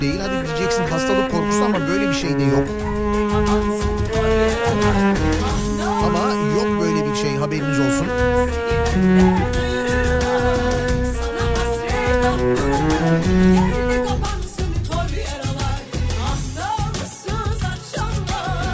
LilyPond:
\new Staff \with { instrumentName = "cello" } { \time 4/4 \tempo 4 = 136 cis'8 c'8 ais4 c'4 gis4 | cis'4 cis4 gis2~ | gis4~ gis16 a4 ais8 gis8 g8 dis16~ | dis16 gis2.~ gis8.~ |
gis4~ gis16 cis'4 b4 ais8.~ | ais16 fis4 b2~ b8.~ | b4~ b16 ais4.~ ais16 b4 | b,8 cis8 dis8 e8 fis4 b4 | }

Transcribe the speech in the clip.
değil. Hadi diyeceksin hastalık korkusu ama böyle bir şey de yok. Ama yok böyle bir şey haberiniz olsun.